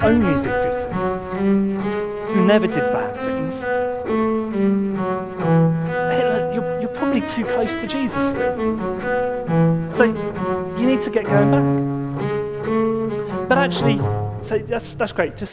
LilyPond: \new Staff \with { instrumentName = "double bass" } { \time 4/4 \tempo 4 = 133 d'8 cis'8 b4 fis4 g4 | gis4 a4 b4 c'4 | b4 a4 g4 fis4 | e4 b2~ b8 cis'8 |
dis'8 b8 e'8 dis'8 cis'8 b8 a8 fis8 | b4 e4 a8 gis8 fis4 | gis4 cis2 gis4 | a4 gis8 fis8 f8 cis8 gis,4 | }